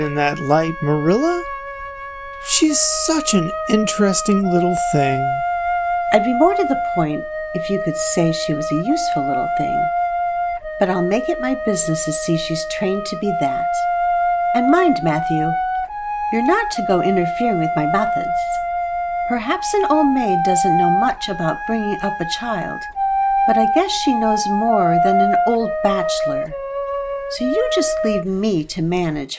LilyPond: \new Staff \with { instrumentName = "flute" } { \time 4/4 \tempo 4 = 68 cis''2. dis''4~ | dis''4 f''2. | dis''2 f''2 | dis''2. f''4~ |
f''4 fis''4 gis''4 f''4~ | f''2 gis''4 g''4 | gis''2 g''4 gis''4 | f''4 dis''4 cis''4 dis''4 | }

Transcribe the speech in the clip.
in that light, Marilla. She's such an interesting little thing. I'd be more to the point if you could say she was a useful little thing but I'll make it my business to see she's trained to be that. And mind, Matthew, you're not to go interfering with my methods. Perhaps an old maid doesn't know much about bringing up a child, but I guess she knows more than an old bachelor. So you just leave me to manage